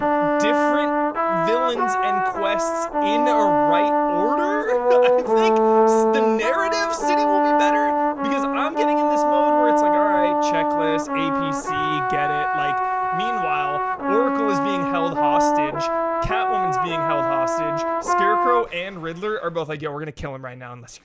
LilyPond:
\new Staff \with { instrumentName = "trombone" } { \time 4/4 \tempo 4 = 103 d'2 e'4 fis'4 | e'4 d'2. | b4 a2 e'4 | d'2 cis'4 d'4~ |
d'2. cis'4 | fis'1 | cis'2 d'4 e'4 | fis'4 e'2 f'4 | }